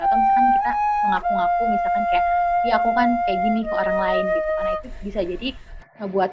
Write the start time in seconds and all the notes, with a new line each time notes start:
0.00 G5
0.59 G#5
1.22 F5
3.62 D#5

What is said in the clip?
Atau misalkan kita mengaku-ngaku misalkan kayak ya aku kan kayak gini ke orang lain gitu. Karena itu bisa jadi ngebuat